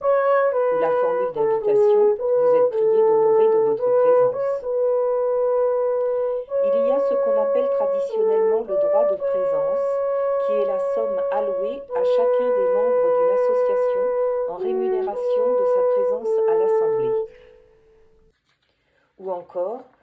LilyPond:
\new Staff \with { instrumentName = "horn" } { \time 4/4 \tempo 4 = 111 cis''4 b'4. a'8 gis'4 | b'4 a'2 b'4 | cis''8 b'2.~ b'8 | cis''2. a'4 |
d''4 cis''2.~ | cis''2 b'2~ | b'2. fis'4 | b'2 a'2 | }